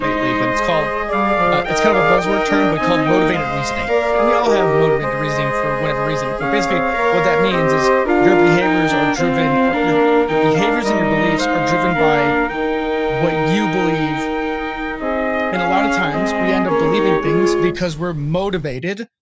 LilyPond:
<<
  \new Staff \with { instrumentName = "trumpet" } { \time 4/4 \tempo 4 = 108 dis''2 f''4 g''8 f''8 | g''4 gis''8 g''8 f''2 | dis''2.~ dis''8 f''8~ | f''4. dis''4 f''4 g''8~ |
g''8 f''2 g''8 f''8 dis''8~ | dis''8 f''2 g''4.~ | g''2. dis''4 | f''4 dis''4 cis''2 | }
  \new Staff \with { instrumentName = "flute" } { \time 4/4 c''2 d''4 dis''8 d''8 | dis''2. d''4 | ais'4 c''2~ c''8 cis''8~ | cis''4. c''4 ais'4.~ |
ais'8 c''4 ais'2~ ais'8~ | ais'8 c''4 ais'2~ ais'8~ | ais'2. gis'4~ | gis'2~ gis'8 g'8 gis'4 | }
  \new Staff \with { instrumentName = "viola" } { \time 4/4 dis'4 gis'2 ais'8 gis'8 | ais'4 dis'4 c''4 ais'8 gis'8 | g'4 gis'2.~ | gis'8 ais'4 g'4 f'4 dis'8 |
d'8 c'4 d'4 dis'8 d'8 dis'8~ | dis'4. d'4 dis'4.~ | dis'1 | cis'4 c'4 cis'8 dis'8 f'4 | }
  \new Staff \with { instrumentName = "bassoon" } { \time 4/4 gis2 g8 f8 dis4 | dis'8 d'8 c'8 ais8 gis4 ais4 | dis4 gis2~ gis8 cis'8 | c'8 ais4 c'4 d'4 dis'8~ |
dis'8 f'4 ais4 dis4 g8~ | g8 gis4 ais4 dis4.~ | dis2. c'4 | cis'4 gis4 ais4 gis4 | }
>>